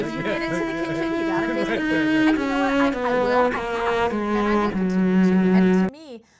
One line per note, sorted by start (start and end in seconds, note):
0.00 1.76 E4
1.76 2.35 D#4
2.36 2.93 C#4
2.93 3.51 B3
3.53 4.10 A#3
4.10 4.69 G#3
4.73 5.89 F#3